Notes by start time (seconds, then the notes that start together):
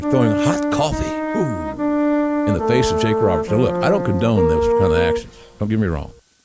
0.00 D4
0.90 D#4
1.76 D4
2.58 A3
3.47 F3
4.34 A#3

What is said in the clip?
throwing hot coffee, ooh, in the face of Jake Roberts. Now, look, I don't condone those kind of actions. Don't get me wrong.